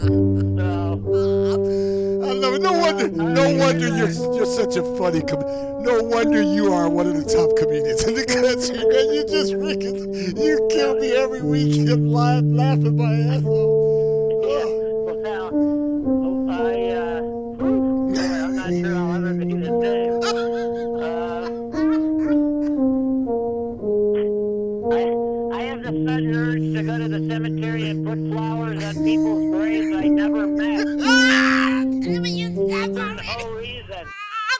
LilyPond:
\new Staff \with { instrumentName = "tuba" } { \time 4/4 \tempo 4 = 58 g,4 g2 e4 | b4 cis'4 d'4 a4 | b8 a8 g4 a4 d4~ | d4 a2 d'8 c'8 |
ais4 c'4 f4 ais4~ | ais4 dis'8 d'8 c'8 ais8 gis4 | ais4 dis2. | dis'4 d'4 c'4 f8 g8 | }